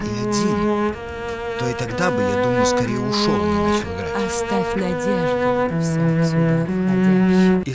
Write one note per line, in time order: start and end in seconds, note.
0.00 0.93 G#3
0.93 1.88 A#3
1.90 2.85 B3
2.87 3.82 G#3
3.83 4.78 A#3
4.79 5.70 B3
5.70 6.65 E3
6.67 7.62 F#3